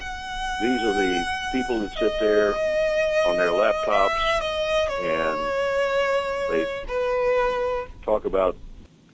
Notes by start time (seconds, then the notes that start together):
0.00 F#5
1.95 D#5
3.91 E5
4.40 D#5
4.88 C#5
6.88 B4